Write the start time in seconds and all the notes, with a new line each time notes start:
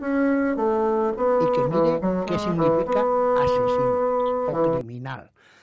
0.00 C#4
0.56 A3
1.16 B3
1.69 E3
2.01 F#3
2.26 G#3
2.56 E3
2.85 B3
4.51 E3